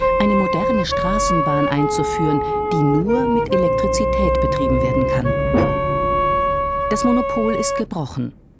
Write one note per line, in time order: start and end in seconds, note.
0.00 0.86 C5
0.89 1.73 C#5
1.73 3.03 G#4
3.04 3.47 A#4
3.48 5.22 C5
5.22 7.83 C#5